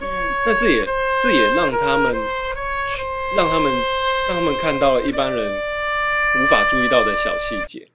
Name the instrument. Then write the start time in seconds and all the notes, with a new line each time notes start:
oboe
0.00 C#5
0.85 C5
1.71 A#4
2.12 C5
2.54 C#5
2.97 C5
5.12 D5